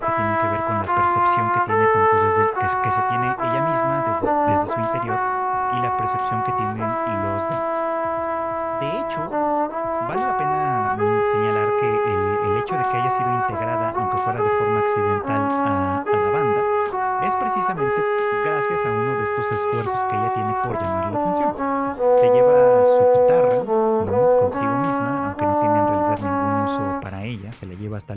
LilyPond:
\new Staff \with { instrumentName = "trombone" } { \time 4/4 \tempo 4 = 71 e'4 f'4 a'4 fis'4 | e'4 d'8 e'8 fis'2 | e'2. d'8 e'8 | fis'4 gis'2 fis'4 |
e'8 fis'8 gis'4 cis'4 gis'4 | fis'4 gis'2~ gis'8 fis'8~ | fis'8 e'8 d'8 cis'8 b2 | a8 b8 cis'4 d'4 cis'4 | }